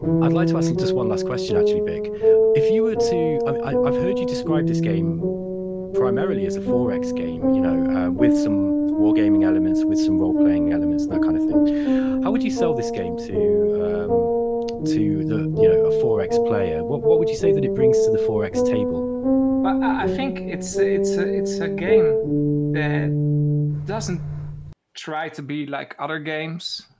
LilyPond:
\new Staff \with { instrumentName = "tuba" } { \time 4/4 \tempo 4 = 81 e4 fis4 gis4 a4 | ais4 b4 e4 fis4 | g4 b4 c'4 d'4 | dis'2 d'4 dis'8 d'8 |
c'4 ais4 gis4 ais4 | dis4 a4 ais4 a8 g8 | a4 b4 c'4 fis4 | g4. a8 d2 | }